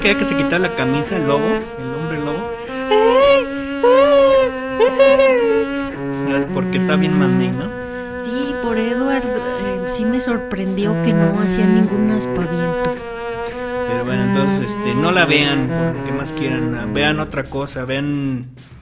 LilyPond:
\new Staff \with { instrumentName = "cello" } { \time 4/4 \tempo 4 = 111 cis'4 ais4 a4 ais4~ | ais4 c'4 cis'2 | c'2 cis'4 cis4 | fis2 b2~ |
b1 | e4 fis4 b,4 b4 | ais4 b4 g4 gis4 | cis8 dis8 e8 cis8 dis4 gis,4 | }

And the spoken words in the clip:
Que que se quitaba la camisa el lobo, el hombre lobo. ¡Ay! ¡Ay! Ah, Porque está bien mamey, ¿no? Sí, por Edward eh, sí me sorprendió que no hacían ningún aspaviento. Pero bueno, entonces, este, no la vean por lo que más quieran. ah, Vean otra cosa, vean...